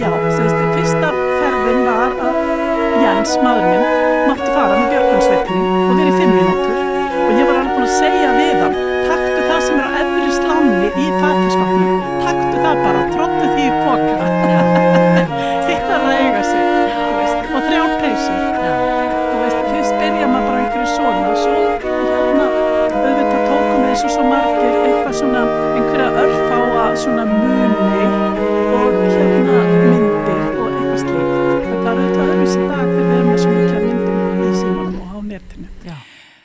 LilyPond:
<<
  \new Staff \with { instrumentName = "flute" } { \time 4/4 \tempo 4 = 55 e''4 dis''4 e''4 fis''8 gis''8 | fis''4 ais''4 gis''4 fis''4 | gis''2 ais''4 gis''4 | fis''4 gis''4 f''2 |
fis''2 f''2 | dis''4 f''2 dis''4~ | dis''2 b'4 cis''4~ | cis''8 b'8 ais'4 gis'4 ais'4 | }
  \new Staff \with { instrumentName = "violin" } { \time 4/4 b'2~ b'8 ais'8 b'4 | cis''8 b'8 cis''4. b'8 ais'4 | dis''4 cis''2~ cis''8 b'8 | ais'4 c''4 ais'2~ |
ais'4 b'2 ais'8 gis'8 | fis'4 b'4 ais'8 gis'8 g'4~ | g'4 ais'4 gis'2 | fis'8 f'8 fis'4 gis'4. fis'8 | }
  \new Staff \with { instrumentName = "horn" } { \time 4/4 gis'4 fis'4 e'4 dis'4 | cis'4 fis'4. f'8 fis'4~ | fis'4 f'4 fis'4 f'4~ | f'8 dis'4. cis'8 dis'8 f'8 d'8 |
dis'2. d'4 | dis'2 d'4 ais4~ | ais4 dis'2 gis4 | cis'1 | }
  \new Staff \with { instrumentName = "cello" } { \time 4/4 e4 b4 cis'4 b4 | ais4 fis4 cis'4 d'4 | b4 cis'4 fis4 cis4 | dis4 f4 ais8 c'8 d'8 ais8 |
dis'8 cis'8 b8 ais8 gis4 ais4 | b8 ais8 gis4 ais4 dis4~ | dis4 g4 gis8 fis8 f8 dis8 | cis4 fis4 f4 fis4 | }
>>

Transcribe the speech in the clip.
Já, sérst, fyrsta ferðin var að Jens, maður minn, mátti fara með björgunsveitinni og verið fimm mínútur og ég var alveg búin að segja við hann taktu það sem er á efri slánni í fataskapnum, taktu það bara trottu því í einmitt. hitt var að reyga sig og þrjár peysur. Þú veist, fyrst byrja maður bara einhverju svona, svo hérna auðvitað tókum við eins og svo margir eitthvað svona, einhverja örfáa svona muni og hérna myndir og eitthvað slíkt en það eru auðvitað öðruvis í dag þegar við erum með svo mikið myndum í símanum og á netinu já.